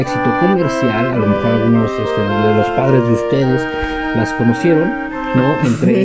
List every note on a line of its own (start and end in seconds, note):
0.00 0.57 B3
0.00 0.57 D4
0.00 0.57 D5
0.00 0.59 G5
0.57 1.13 C4
0.57 0.86 E4
0.57 1.13 C5
0.57 1.12 E5
0.89 1.16 F4
1.12 1.70 G3
1.12 2.26 G4
1.12 1.71 B4
1.12 1.69 D5
1.71 2.02 C4
1.71 2.83 C5
1.71 2.27 D#5
2.02 2.28 A#3
2.26 2.85 A3
2.26 3.39 F4
2.26 2.83 F5
2.83 3.41 A#3
2.83 5.10 A#4
2.83 3.40 D5
3.40 3.97 D#3
3.40 5.67 D#4
3.40 5.09 G5
3.97 4.54 D#4
4.54 5.10 C#4
5.09 5.67 C4
5.09 5.67 C5
5.09 5.66 A5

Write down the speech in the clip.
éxito comercial, a lo mejor algunos este, de los padres de ustedes las conocieron, ¿no? Entre